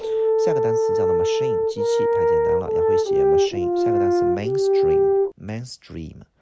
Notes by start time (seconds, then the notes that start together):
0.00 A4
1.76 A#4
2.65 A4
3.05 G4
3.52 F4
4.42 G4